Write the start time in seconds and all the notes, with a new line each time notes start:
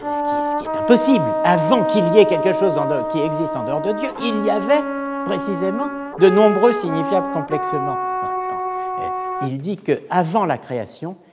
0.00 D4
0.64 D#4
4.17 C#4
6.18 G#4
6.85 C#4
7.50 F#4